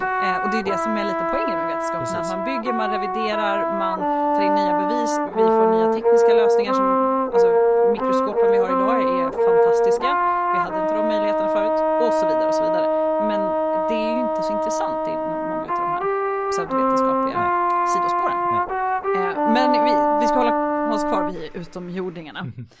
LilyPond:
\new Staff \with { instrumentName = "trombone" } { \time 4/4 \tempo 4 = 90 fis'4 e'2. | fis'4 e'4 d'2 | a4 ais4 c'4 ais4 | c'8 ais8 c'4 ais4 f'4 |
dis'1~ | dis'2.~ dis'8 f'8 | g'4 c'4 f'2 | fis'8 g'8 d'2. | }